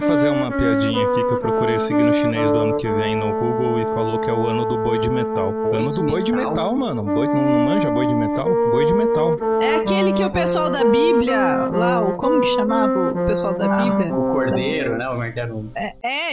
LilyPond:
\new Staff \with { instrumentName = "bassoon" } { \time 4/4 \tempo 4 = 128 d'4 cis'4 b4 a4 | d'4 d4 a2~ | a1~ | a2. d'4~ |
d'2 ais2 | a4 g4 f4 ais4 | c'4 f4 b4 c'4 | f4 g4 c2 | }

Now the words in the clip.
fazer uma piadinha aqui que eu procurei o signo chinês do ano que vem no Google e falou que é o ano do boi de metal. Boi ano do boi de metal? metal, mano. Boi, não, não manja boi de metal? Boi de metal. É aquele que o pessoal da Bíblia, lá, o como que chamava o pessoal da Ah, Bíblia? o cordeiro, né? O mercado. É,